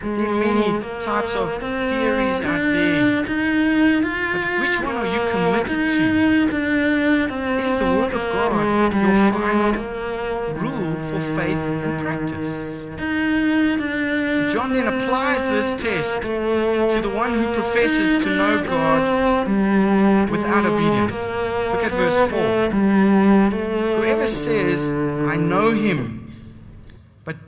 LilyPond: \new Staff \with { instrumentName = "cello" } { \time 4/4 \tempo 4 = 74 gis4 ais4 c'4 d'4 | dis'4 f'4 ais4 dis'4 | d'4 c'4 ais8 gis8 g8 gis8 | ais4 dis2. |
dis'4 d'4 c'4. ais8 | a4 ais4 dis'8 d'8 c'4 | g4 gis4 ais4 b8 a8 | g4 a4 d2 | }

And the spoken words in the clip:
there are many types of theories out there. But which one are you committed to? Is the Word of God your final rule for faith and practice? John then applies this test to the one who professes to know God without obedience. Look at verse 4. Whoever says, I know him, but